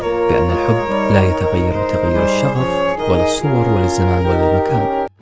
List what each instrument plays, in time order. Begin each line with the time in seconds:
0.00 bassoon A#3, horn F4, flute A#4, violin C#5
0.47 bassoon G#3
0.85 bassoon G3, horn D#4
1.29 bassoon D#3
1.69 bassoon G#3, violin C5
2.13 bassoon G3, flute G#4
2.54 bassoon F3, horn C#4, violin C#5
2.96 bassoon D#3, horn D#4, violin D#5
3.40 bassoon C#3, horn F4, violin A#4
4.23 bassoon D#3, horn D#4, flute G4
4.70 horn C#4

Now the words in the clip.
بأن الحب لا يتغير بتغير الشغف ولا الصور ولا الزمان ولا المكان.